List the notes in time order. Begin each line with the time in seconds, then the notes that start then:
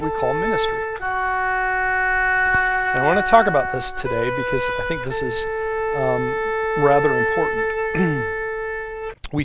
0.00 A4
0.99 F#4
4.04 B4
5.09 A4